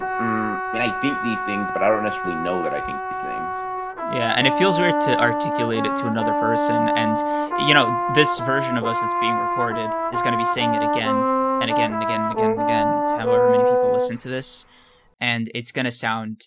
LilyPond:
\new Staff \with { instrumentName = "trombone" } { \time 4/4 \tempo 4 = 136 fis'1~ | fis'1~ | fis'4 e'4 d'2~ | d'4 cis'4 d'2~ |
d'4 f'2 e'4 | f'2 e'4 f'4 | d'4 c'4. d'8 e'4 | a8 d'4. b2 | }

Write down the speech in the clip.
mm, I mean, I think these things, but I don't necessarily know that I think these things. yeah, and it feels weird to articulate it to another person and you know, this version of us that's being recorded is going to be saying it again and again and again and again and again to however many people listen to this and it's going to sound